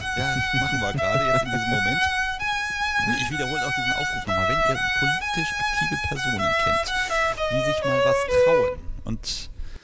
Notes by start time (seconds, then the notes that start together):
0.00 F#5
0.97 E5
1.45 F#5
2.39 G#5
3.30 F#5
4.28 E5
4.74 F#5
5.21 G#5
6.15 F#5
6.38 E5
6.87 F#5
7.09 E5
7.37 D#5
7.81 C#5
8.28 B4